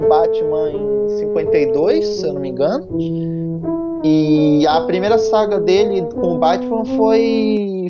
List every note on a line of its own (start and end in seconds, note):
0.00 0.72 A3
0.72 1.44 G#3
1.45 1.81 A3
1.81 2.16 G#3
2.16 2.88 F#3
2.89 3.62 E3
3.63 3.99 E4
3.99 4.34 D#4
4.34 4.70 C#4
4.71 5.07 B3
5.07 5.40 A3
5.40 5.76 G#3
5.76 6.12 A#3
6.15 6.87 B3
6.87 7.57 C4